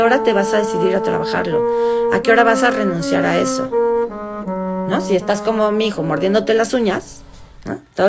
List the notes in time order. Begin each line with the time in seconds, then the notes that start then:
0.00 A3
1.49 A#3
2.22 C4
2.97 C#4
3.31 C4
3.70 A#3
4.08 G#3
4.44 F#3
5.19 G#3
5.93 C#3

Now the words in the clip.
hora te vas a decidir a trabajarlo? ¿A qué hora vas a renunciar a eso? ¿No? Si estás como mi hijo mordiéndote las uñas. Todo